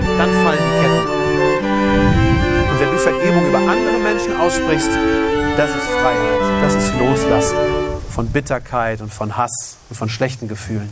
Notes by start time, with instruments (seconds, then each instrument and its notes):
0.00 cello F#3, viola A4, violin D5 A5
0.52 cello E3, viola G4, violin A#5
1.04 cello D3, viola F#4, violin A5
1.36 violin C5
1.59 cello G3, viola D4, violin B4 G5
2.13 cello C4, viola E4, violin C5
2.39 cello D4, viola F4
2.66 cello E4, viola G4
2.95 cello C4
3.19 cello F3, viola F4, violin A5
3.46 cello G3
3.74 cello A3
3.99 cello A#3
4.27 cello C4, violin G5
4.53 viola E4
4.65 violin A#4
4.79 cello C#4, violin A4
5.30 viola D4, cello D4, violin F#5
5.60 cello C#4
5.86 cello B3, violin B4
6.15 cello A3
6.39 cello G3, violin E5
6.91 cello A3, viola C#4, violin A4
7.20 violin D5
7.46 cello D3, viola F#4